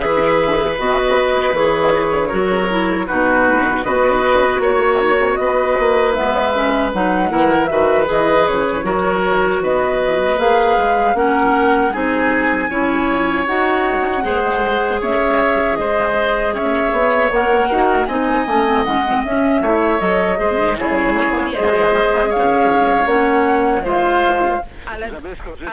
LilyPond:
<<
  \new Staff \with { instrumentName = "flute" } { \time 4/4 \tempo 4 = 78 e''4 dis''4 cis''2 | b'4 dis''4 cis''4 dis''4 | e''4 fis''4 e''8 dis''8 cis''4~ | cis''8 dis''4 f''4 fis''4 gis''8~ |
gis''4. fis''2 e''8~ | e''8 dis''4 e''4 fis''4 gis''8~ | gis''8 fis''8 e''4 dis''4 cis''4 | dis''4 f''4 fis''4 f''4 | }
  \new Staff \with { instrumentName = "oboe" } { \time 4/4 b'2. ais'4 | fis'4 b'4 cis''4 b'4~ | b'4. ais'8 b'4. ais'8~ | ais'8 b'2 ais'4 gis'8~ |
gis'8 cis''2 c''4 cis''8~ | cis''8 c''4 cis''4. ais'8 dis''8~ | dis''4. cis''4 c''8 gis'4 | c''4 cis''2 c''4 | }
  \new Staff \with { instrumentName = "clarinet" } { \time 4/4 gis'4 fis'4 gis'4 fis'8 e'8 | dis'4 fis'2. | b8 cis'8 dis'8 e'8 fis'8 gis'4 fis'8~ | fis'4. gis'4 cis'4 dis'8~ |
dis'8 e'4 fis'4 gis'4.~ | gis'2~ gis'8 ais'8 fis'8 dis'8 | cis'16 c'16 cis'16 c'16 cis'8 e'8 a'8 gis'8 e'4 | gis'2 cis'4 f'4 | }
  \new Staff \with { instrumentName = "bassoon" } { \time 4/4 e4 b4 e4 fis4 | b,4 b4 ais4 b8 ais8 | gis4 fis8 e8 dis8 e8 cis8 fis8~ | fis8 b4 ais8 gis8 ais4 c'8~ |
c'8 cis'4 dis'4 gis4 cis'8~ | cis'8 gis4 cis'8 b8 ais8 dis'8 c'8 | a8 gis8 cis'8 a8 fis8 gis8 cis4 | gis4 cis'4 ais4 gis4 | }
>>